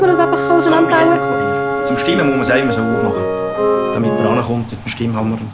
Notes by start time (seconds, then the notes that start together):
0.00 C#3 C#4 G#4 F5
1.78 C#4
2.45 C4
2.65 A#3 A#4
2.91 G#3
3.11 F#3 D#5
3.55 G#3 C4 G#4
3.75 F#4
3.99 C#3 G#3 F4 C#5